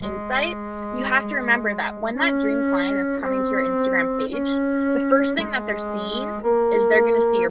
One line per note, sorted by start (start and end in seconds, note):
0.01 2.14 G#3
2.14 3.21 C#4
3.21 4.29 C4
4.31 5.37 C#4
5.37 6.42 G#3
6.42 7.49 A#3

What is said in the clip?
insight. You have to remember that when that dream client is coming to your Instagram page, the first thing that they're seeing is they're going to see your